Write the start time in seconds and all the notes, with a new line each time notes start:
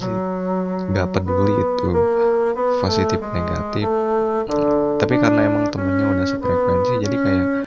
0.00 F#3
1.25 B3
1.93 A#3
2.54 B3
2.86 A3
3.20 G#3
3.80 A3
4.47 D3
5.08 D4
5.75 C#4
6.41 B3
7.01 C#4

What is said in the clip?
sih? Nggak peduli itu positif negatif. Tapi karena emang temennya udah sefrekuensi jadi kayak